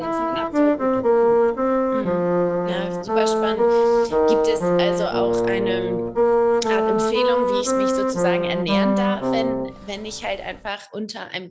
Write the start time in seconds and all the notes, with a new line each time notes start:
0.00 E4
0.52 D4
0.78 C4
1.02 A#3
1.55 C4
2.03 F3
3.06 A3
3.56 A#3
4.10 D#3
4.59 F3
5.09 A#2
6.14 A#3
6.62 A3
7.13 B3
7.64 C4
8.14 F3
8.66 G3
9.18 C3